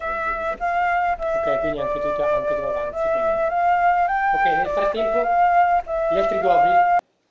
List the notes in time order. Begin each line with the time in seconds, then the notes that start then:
0.00 E5
0.59 F5
1.18 E5
1.76 D5
2.92 E5
3.49 F5
4.07 G5
4.64 D5
4.95 E5
5.23 F5
5.86 E5
6.42 F5